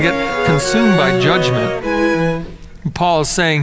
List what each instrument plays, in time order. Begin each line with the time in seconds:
0.00 cello C#4, viola A#4, violin C#5 F5
0.29 cello B3, viola G#4
0.61 cello A#3, viola F#4, violin F#5
0.92 cello F#3
1.19 violin D#5
1.26 cello B3
1.54 cello A#3
1.81 cello G#3, viola E4, violin B4 G#5
2.14 cello E3